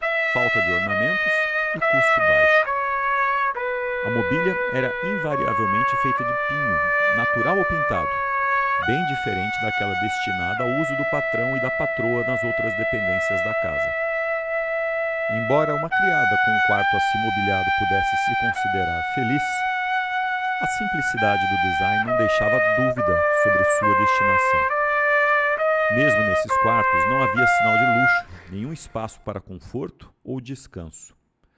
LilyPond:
\new Staff \with { instrumentName = "trumpet" } { \time 4/4 \tempo 4 = 68 e''4 dis''4 e''8 dis''8 cis''4 | b'2 cis''4 d''4~ | d''4 cis''4 fis''2 | e''1~ |
e''2 fis''4 g''4~ | g''4 fis''2. | g''4 dis''4 d''4 c''4 | d''4 dis''4 c''4 f''4 | }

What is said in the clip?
falta de ornamentos e custo baixo. A mobília era invariavelmente feita de pinho, natural ou pintado, bem diferente daquela destinada ao uso do patrão e da patroa nas outras dependências da casa. Embora uma criada com um quarto assim mobiliado pudesse se considerar feliz, a simplicidade do design não deixava dúvida sobre sua destinação. Mesmo nesses quartos não havia sinal de luxo, nenhum espaço para conforto ou descanso.